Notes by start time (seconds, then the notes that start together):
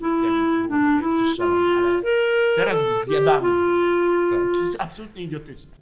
0.00 E4
0.68 D4
1.00 E4
1.37 F4
2.02 A#4
2.70 A4
3.07 G4
3.41 F4